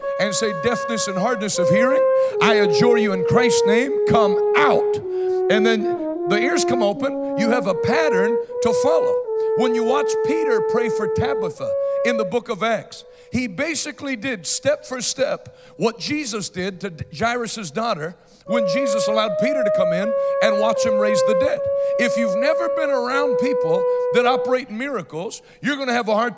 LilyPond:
\new Staff \with { instrumentName = "horn" } { \time 4/4 \tempo 4 = 78 cis''2 c''4 gis'4 | ais'4 gis'4. fis'4 f'16 dis'16 | f'4 cis'4 ais'4 b'4 | a'2. cis''4 |
b'1~ | b'1 | cis''4 dis''4 cis''4 c''4 | cis''2 b'2 | }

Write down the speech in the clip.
and say, deafness and hardness of hearing, I adjure you in Christ's name, come out. And then the ears come open, you have a pattern to follow. When you watch Peter pray for Tabitha in the book of Acts, he basically did step for step what Jesus did to Jairus' daughter when Jesus allowed Peter to come in and watch him raise the dead. If you've never been around people that operate in miracles, you're to have a hard